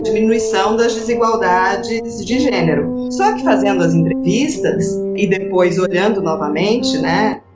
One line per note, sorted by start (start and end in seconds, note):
0.00 1.11 A3
1.11 2.24 A#3
2.30 3.39 B3
3.39 4.52 C4
4.54 6.78 G3
6.78 7.33 C4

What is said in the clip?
diminuição das desigualdades de gênero. Só que fazendo as entrevistas e depois olhando novamente, né?